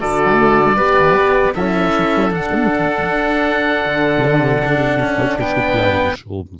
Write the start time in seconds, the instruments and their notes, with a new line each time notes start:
0.00 cello D3, horn F#4, oboe A4 D5
0.76 cello B3, horn G4, oboe B4
1.54 cello C#4, horn E4, oboe A4 E5
2.31 cello D4, horn D4, oboe F#5
3.85 cello D3
4.64 cello D4
4.99 cello C#4
5.39 cello B3, oboe B4 G5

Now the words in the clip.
zwei Jahre nicht auf, obwohl er ja schon vorher nicht unbekannt war? Ja, aber er wurde in die falsche Schublade geschoben